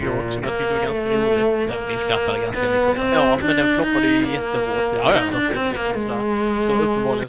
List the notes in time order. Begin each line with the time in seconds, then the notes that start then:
0.00 A#2
0.45 A#3
0.87 A3
1.68 A#3
2.54 B3
2.96 C4
3.41 D4
3.83 D#4
4.23 A#3
5.12 D#4
5.32 D4
5.54 C4
5.75 A#3
5.94 G#3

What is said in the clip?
York som jag tyckte var ganska rolig. den, vi skrattade ganska mycket åt den. Ja, men den floppade ju jättehårt i Ja, ja. box office liksom och sådär. Så uppenbarligen